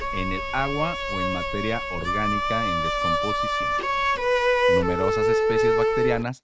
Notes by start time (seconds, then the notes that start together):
0.00 C#5
2.05 D5
3.82 C#5
4.17 B4
4.81 A4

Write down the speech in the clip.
en el agua o en materia orgánica en descomposición. Numerosas especies bacterianas